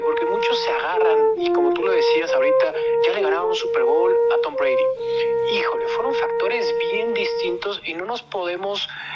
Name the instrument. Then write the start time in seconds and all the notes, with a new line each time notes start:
horn
0.00 A#4
0.93 A4
1.36 F4
1.78 A#4
2.26 C5
2.71 A#4
3.16 G4
3.40 A4
3.59 A#4
4.52 C5
4.96 A#4